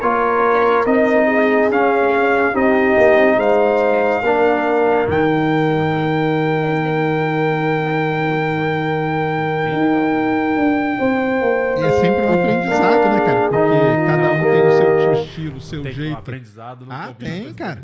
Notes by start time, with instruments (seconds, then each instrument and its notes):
0.00 tuba A#3, trombone F4, horn A#4, trumpet C#5
0.85 tuba C4, trombone D#4, trumpet D#5
1.25 horn G#4
1.68 tuba C#4, trombone C#4, trumpet F5
2.52 tuba C4, trombone D#4, horn G4, trumpet D#5
2.97 tuba A#3
3.17 tuba C4
3.36 tuba G#3, horn C5, trumpet F5
4.23 tuba A#3, trombone D4, horn A#4
5.06 tuba D#3, trombone D#4, trumpet G5
9.72 tuba D#4
10.56 tuba D4
10.98 tuba C4, horn C5
11.40 tuba A#3
11.81 tuba G#3, trumpet F5
12.27 tuba F3
12.67 tuba A#3, trombone D4, horn A#4
13.11 horn G#4
13.51 tuba D#3, trombone D#4, trumpet D#5
13.95 horn F4
14.37 trombone A#3, horn G4